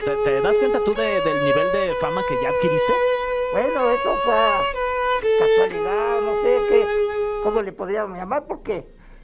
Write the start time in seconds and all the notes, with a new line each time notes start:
0.00 G#4
0.95 C#5
1.88 B4
3.79 C#5
4.74 B4
5.22 A4
5.71 G#4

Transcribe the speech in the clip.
¿Te, te das cuenta tú de- del nivel de fama que ya adquiriste? Bueno, eso fue casualidad, no sé qué, cómo le podríamos llamar, porque